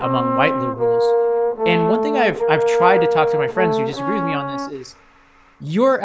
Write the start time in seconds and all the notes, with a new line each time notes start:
0.00 C4
0.76 A#3
1.55 A3
2.35 A#3
3.53 A3
3.93 C#4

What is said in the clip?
among white liberals. And one thing I've I've tried to talk to my friends who disagree with me on this is you're